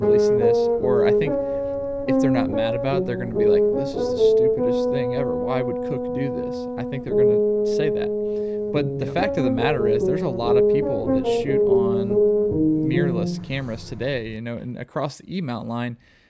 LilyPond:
\new Staff \with { instrumentName = "tuba" } { \time 4/4 \tempo 4 = 144 gis4 ais4 gis4 cis'4~ | cis'4 c'4 cis'4 fis4 | gis4 cis'8 b8 a4 b4~ | b1~ |
b4 gis2.~ | gis4 cis4 cis'8 c'8 ais8 gis8 | fis4 gis4 cis'8 c'8 ais8 gis8 | g4 gis4 dis4 f4 | }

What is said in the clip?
releasing this, or I think if they're not mad about it, they're going to be like, this is the stupidest thing ever. Why would Cooke do this? I think they're going to say that. But the yep. fact of the matter is, there's a lot of people that shoot on mirrorless cameras today, you know, and across the E mount line,